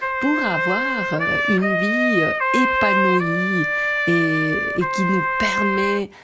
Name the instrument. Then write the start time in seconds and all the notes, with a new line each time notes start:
trumpet
0.01 C5
1.19 D5
1.61 D#5
2.40 C5
3.19 D5
4.81 C5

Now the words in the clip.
pour avoir euh, une vie euh, épanouie et, et, qui nous permet